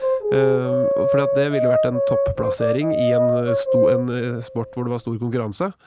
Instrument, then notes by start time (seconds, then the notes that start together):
horn
0.00 C5
0.20 G#4
0.61 C#5
1.50 D#5
1.91 C#5
2.36 C5
2.58 D5
2.80 D#5
3.44 C#5
3.65 C5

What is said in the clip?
Uh, for det ville vært en topplassering i en, eh, sto, en, eh, sport hvor det var stor konkurranse.